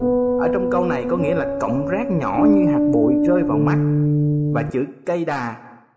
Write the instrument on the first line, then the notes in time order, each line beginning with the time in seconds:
tuba
0.00 B3
1.16 C#4
2.34 D4
3.49 D3